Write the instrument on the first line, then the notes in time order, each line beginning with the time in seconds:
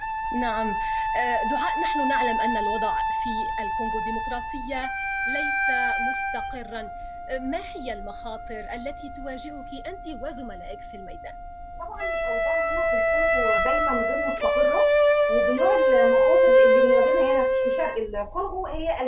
violin
0.00 A5
4.81 G5
6.61 F5
11.99 E5
14.40 D5
15.57 C5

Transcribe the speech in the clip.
نعم. دعاء نحن نعلم أن الوضع في الكونغو الديمقراطية ليس مستقرا. ما هي المخاطر التي تواجهك أنت وزملائك في الميدان؟ طبعا الاوضاع هنا في الكونغو دايما غير مستقرة وبنوع المخاطر اللي بنواجهها هنا في شرق الكونغو هي